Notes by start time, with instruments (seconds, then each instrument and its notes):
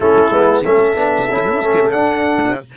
0.00 tuba A3, trombone C#4, horn E4, trumpet A4
0.29 tuba G#3, trombone B3
0.63 tuba A3, trombone C#4, horn A4, trumpet E5
0.95 tuba B3, trombone D4
1.30 tuba C#4, trombone E4
1.61 tuba A3, trombone C#4
1.91 trombone D4, tuba D4, trumpet F#5